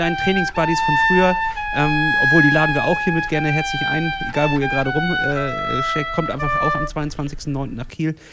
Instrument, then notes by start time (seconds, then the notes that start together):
oboe
0.00 G5
0.54 A5
1.55 G#5
3.33 G5
4.33 A5
4.61 G5
4.84 F#5
5.35 E5
6.38 D5